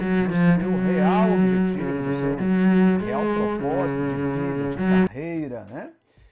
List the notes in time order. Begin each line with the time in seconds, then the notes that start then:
0.00 F#3
0.29 F3
0.60 F#3
1.78 C#3
2.39 F#3
2.99 G#3
3.59 C#3
4.77 F#3